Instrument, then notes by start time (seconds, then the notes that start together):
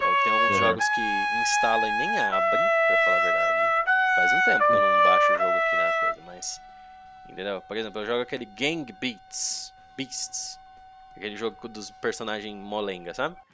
trumpet
0.00 C#5
0.78 G#5
2.31 E5
3.85 F#5
4.59 D5
5.38 E5
6.15 F#5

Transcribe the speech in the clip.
Tem alguns Aham. jogos que instala e nem abre, pra falar a verdade. Faz um tempo que eu Hum. não baixo o jogo aqui na coisa, mas. Entendeu? Por exemplo, eu jogo aquele Gang Beats. Beasts. Aquele jogo dos personagens molenga, sabe?